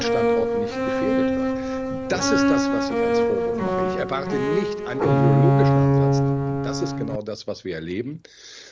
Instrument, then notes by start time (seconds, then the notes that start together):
double bass
0.00 A#3
0.70 C4
2.18 C#4
2.90 A#3
3.58 F#3
4.29 G#3
5.04 C#3